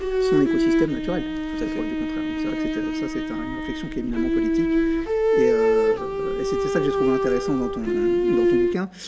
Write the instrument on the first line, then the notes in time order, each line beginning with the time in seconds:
viola
0.00 F#4
0.45 E4
0.88 D#4
4.14 E4
5.06 A4
5.97 G4
7.85 F4